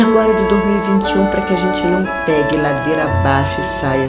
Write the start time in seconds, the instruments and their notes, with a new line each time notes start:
0.00 tuba A3, trombone E4, horn A4, trumpet C#5
1.01 tuba D4, trombone D4, trumpet F#5
2.03 tuba C#4, trombone E4, horn C#5, trumpet G#5
2.28 trumpet A5
2.55 trumpet G#5
3.06 tuba F#2, trumpet A5
3.55 tuba F#3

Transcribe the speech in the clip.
agora de 2021 para que a gente não pegue ladeira abaixo e saia